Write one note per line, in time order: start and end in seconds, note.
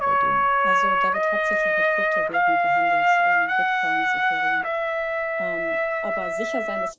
0.00 1.13 C#5
1.13 2.29 D#5
2.33 3.48 F5
3.48 4.63 F#5
4.64 6.93 E5